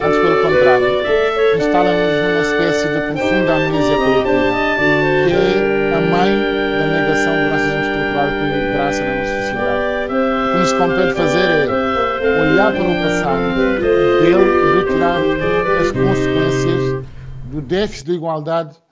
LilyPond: <<
  \new Staff \with { instrumentName = "oboe" } { \time 4/4 \tempo 4 = 113 d''2 e''4 fis''4~ | fis''2 g''8 a''8 ais''4 | a''2 g''2~ | g''1~ |
g''2. e''4~ | e''8 f''8 g''4 e''4 f''4 | g''4 f''4 dis''4 d''4 | c''4 d''4 c''2 | }
  \new Staff \with { instrumentName = "clarinet" } { \time 4/4 a'4 b'8 d''4 cis''8 d''4~ | d''2 c''4 d''8 dis''8 | c''8 dis''8 d''8 c''8 ais'2~ | ais'1 |
b'2 d''4 c''4~ | c''4 d''4 c''2~ | c''8 ais'8 a'8 b'8 c''4 g'4~ | g'8 c''4 b'8 g'2 | }
  \new Staff \with { instrumentName = "viola" } { \time 4/4 fis'2 a'2~ | a'2 g'2~ | g'4 fis'4 d'2~ | d'1~ |
d'2 g'2~ | g'2. c'4 | d'4 c'4 f'2 | dis'8 g'8 gis'8 g'16 f'16 dis'2 | }
  \new Staff \with { instrumentName = "tuba" } { \time 4/4 d'8 cis'8 b4 a4 d'4~ | d'2 dis'4 d'8 c'8 | d'4 d4 g2~ | g1~ |
g2 b4 c'4~ | c'4 b4 c'8 ais8 a8 g8 | f4. g8 a4 b4 | c'8 dis8 f8 g8 c2 | }
>>